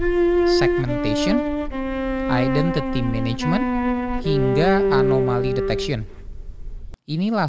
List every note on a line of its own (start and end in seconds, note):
0.00 0.85 F4
0.86 1.69 D4
1.69 3.38 C4
3.38 4.23 B3
4.23 5.92 G3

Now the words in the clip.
segmentation, identity management, hingga anomaly detection. Inilah